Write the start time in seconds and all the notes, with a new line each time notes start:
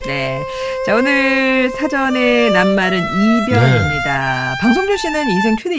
0.00 C5
2.08 D5
2.82 E5
3.49 F5
4.21 G5
4.92 A5